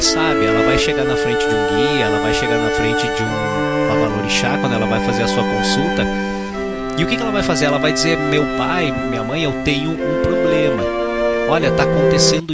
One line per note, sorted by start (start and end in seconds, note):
0.00 0.83 C#4
0.00 0.81 E4
0.00 3.27 A4
0.00 0.81 E5
0.81 3.26 D4
0.81 6.51 D4
0.81 4.06 F#5
3.28 4.09 D3
3.28 4.09 C5
4.08 6.72 G3
4.08 6.52 B4
4.08 6.51 G5
6.53 10.78 C4
6.53 9.97 G4
6.53 9.97 E5
6.74 9.96 C3
9.96 10.77 A3
9.96 11.58 F4
9.96 10.78 C5
10.78 11.99 A#3
10.78 11.61 A#3
10.78 11.59 D5
11.58 12.40 E3
11.58 12.39 G4
11.58 12.40 C5
11.99 12.40 G3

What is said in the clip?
sabe, ela vai chegar na frente de um guia, ela vai chegar na frente de um babalorixá quando ela vai fazer a sua consulta. E o que, que ela vai fazer? Ela vai dizer: Meu pai, minha mãe, eu tenho um problema. Olha, está acontecendo